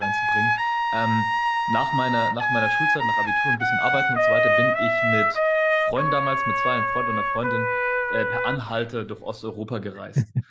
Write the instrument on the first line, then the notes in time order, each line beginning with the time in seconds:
trumpet
0.00 G#5
0.57 A#5
2.39 G#5
2.99 A#5
3.26 G#5
3.59 F#5
4.15 D#5
4.74 E5
5.34 D#5
5.96 C#5
7.42 B4